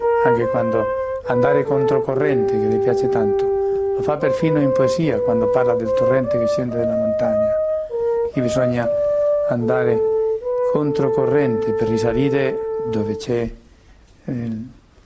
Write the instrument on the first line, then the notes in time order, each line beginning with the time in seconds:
horn
0.00 A#4
0.40 C5
1.24 B4
1.65 A4
2.10 G4
4.18 C5
4.39 B4
4.59 C5
5.02 B4
5.83 C5
6.23 D5
6.68 D#5
7.90 A#4
8.33 D#5
8.76 D5
9.59 A4
10.41 B4
10.82 A4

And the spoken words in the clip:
anche quando andare controcorrente, che le piace tanto. Lo fa perfino in poesia quando parla del torrente che scende dalla montagna, che bisogna andare controcorrente per risalire dove c'è eh,